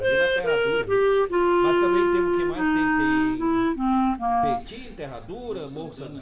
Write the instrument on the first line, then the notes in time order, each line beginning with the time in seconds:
clarinet
0.00 C5
0.43 A#4
0.87 G4
1.29 F4
2.54 D#4
3.37 E4
3.75 C4
4.18 A#3